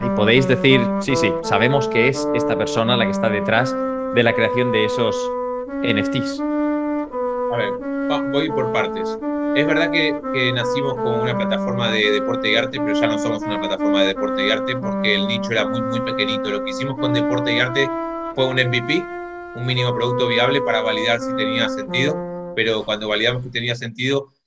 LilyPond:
\new Staff \with { instrumentName = "bassoon" } { \time 4/4 \tempo 4 = 85 g8 fis8 g8 e8 a4 d4 | g4 c'4 b2 | cis'4 d'4 b4 cis'4 | a4 d'4. c'8 b8 a8 |
g4 c'4 d'4 dis'8 d'8 | c'4 g4 c'2 | d'4 e'4 f'2 | b2 c'4 f4 | }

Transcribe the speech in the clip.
Y podéis decir, sí, sí, sabemos que es esta persona la que está detrás de la creación de esos NFTs. A ver, voy por partes. Es verdad que, que, nacimos como una plataforma de deporte y arte, pero ya no somos una plataforma de deporte y arte porque el nicho era muy, muy pequeñito. Lo que hicimos con deporte y arte fue un MVP, un mínimo producto viable para validar si tenía sentido, pero cuando validamos que tenía sentido,